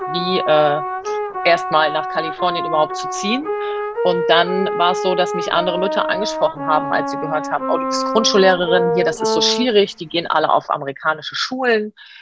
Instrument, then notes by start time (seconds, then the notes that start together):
trombone
0.00 F#4
1.04 G#4
1.33 F#4
2.37 F4
2.89 F#4
3.44 G#4
3.95 A#4
4.46 G#4
5.51 D#4
6.55 C#4
7.57 C4
8.63 A#3
9.16 A3